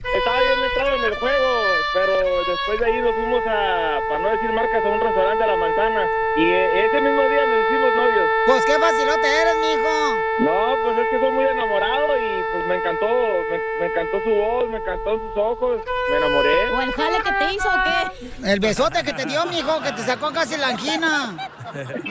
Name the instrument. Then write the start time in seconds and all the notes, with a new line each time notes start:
oboe
0.04 B4
0.85 C#5
1.11 D5
2.24 C#5
2.84 A4
15.85 B4
16.98 A4
17.23 G4
17.58 F#4